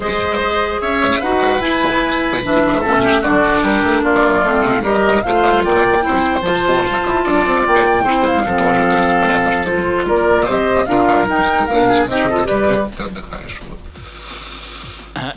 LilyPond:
<<
  \new Staff \with { instrumentName = "flute" } { \time 4/4 \tempo 4 = 149 dis''2 e''4 fis''4 | gis''2 e''2 | d''4 ais'4 d''4. dis''16 f''16 | dis''4 f''4 g''2 |
a''2. g''4~ | g''8 f''2.~ f''8 | c''4 d''4 dis''4 f''4 | g''4 f''4 dis''4 d''4 | }
  \new Staff \with { instrumentName = "oboe" } { \time 4/4 c''2 cis''4 b'4~ | b'2. a'8 g'8 | fis'4 g'4 f'2 | ais'4 c''4 d''4 c''4~ |
c''2 d''2 | c''4 a'2.~ | a'4 ais'4 c''4 ais'4~ | ais'4. gis'8 g'8 a'8 b'4 | }
  \new Staff \with { instrumentName = "clarinet" } { \time 4/4 gis'2. fis'4 | e'2 d'4 cis'4 | d'2. c'4 | g'4 f'2 e'4 |
f'1 | e'4 c'2. | f'2 g'4 f'4 | dis'4 d'4 dis'8 f'8 g'4 | }
  \new Staff \with { instrumentName = "bassoon" } { \time 4/4 gis2 cis'4 dis'4 | e'2 e4 a4 | d4 g8 a8 ais4 a4 | g4 a4 ais4 c'4 |
f4 f'8 e'8 d'8 c'8 ais4 | c'4 f2.~ | f4 ais4 c'4 d'4 | dis'4 ais4 c'4 g4 | }
>>